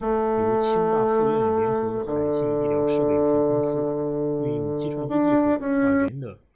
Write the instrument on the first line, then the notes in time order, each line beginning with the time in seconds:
bassoon
0.00 A3
2.06 D3
5.08 D4
5.59 C#4